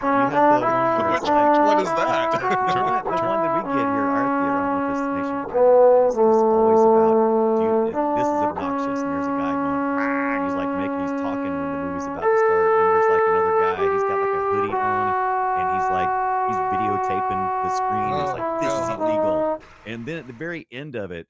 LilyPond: \new Staff \with { instrumentName = "trombone" } { \time 4/4 \tempo 4 = 98 cis'8 d'8 e'4 d'4 e'4 | fis'4 e'4 cis'2~ | cis'4 b4 a2~ | a4 d'4 cis'2~ |
cis'1 | a'2~ a'8 g'4. | fis'1~ | fis'2 e'4 dis'4 | }